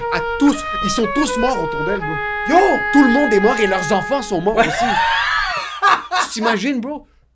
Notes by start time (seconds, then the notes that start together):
0.00 A#4
0.52 D#5
1.02 C#5
1.26 B4
1.52 A#4
2.00 G#4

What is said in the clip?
à tous. Ils sont tous morts autour d'elle, bro. Yo! Tout le monde est mort et leurs enfants sont morts aussi. tu t'imagines, bro?